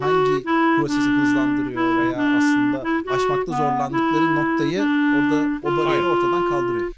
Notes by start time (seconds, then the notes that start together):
0.00 F#4
0.44 E4
0.86 D4
1.73 E4
2.14 D4
2.81 E4
3.03 F#4
3.47 B3
3.89 E4
4.74 D4
5.62 F4